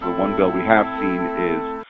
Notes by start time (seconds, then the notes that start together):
0.00 A2 C4 E4 A4
0.93 A3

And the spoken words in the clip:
The one bill we have seen is